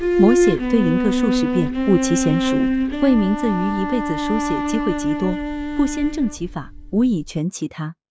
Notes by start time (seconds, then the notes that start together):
0.00 F4
0.58 B3
1.73 C4
2.91 D4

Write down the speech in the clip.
摹写对临各数十遍，悟其娴熟。为名字于一辈子书写机会极多，不先正其法，无以全其他。